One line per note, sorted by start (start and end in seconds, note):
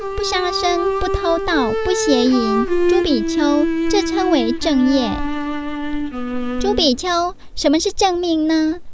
0.00 1.51 G4
1.51 2.27 A4
2.31 2.68 G4
2.68 3.06 F4
3.07 4.58 E4
4.61 6.11 D4
6.11 6.87 B3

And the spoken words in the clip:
不杀生，不偷盗，不邪淫，朱比丘，这称为正业。朱比丘，什么是正命呢？